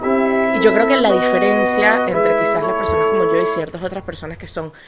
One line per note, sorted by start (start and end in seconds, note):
0.00 1.06 C4
0.00 1.06 E4
0.00 0.52 G4
0.00 1.05 E5
0.56 1.07 A4
1.06 2.09 B3
1.06 2.11 F#4
1.06 2.59 B4
1.06 2.12 D#5
2.11 2.60 G#3
2.11 3.66 E4
2.11 2.61 E5
2.59 3.63 A3
2.59 3.62 A4
2.59 3.65 C#5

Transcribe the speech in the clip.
yo creo que la diferencia entre quizás las personas como yo y ciertas otras personas que son